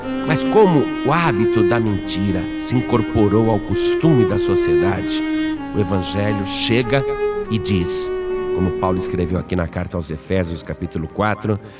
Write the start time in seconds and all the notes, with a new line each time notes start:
0.03 C4
0.60 D#4
1.23 F4
1.86 D#4
3.71 F4
3.99 F#4
4.32 F4
4.95 D#4
5.57 C#4
6.82 G#4
7.45 F#4